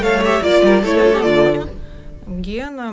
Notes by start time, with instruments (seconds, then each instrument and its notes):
0.00 cello A3, viola A4, violin C#5 F5
0.24 viola G4, violin E5
0.41 cello A#3, viola F4, violin D5
0.63 cello G3, violin A#4
0.82 cello A3, viola E4, violin A4 C#5
1.03 viola F4
1.12 viola G4
1.21 cello D3, viola F4, violin D5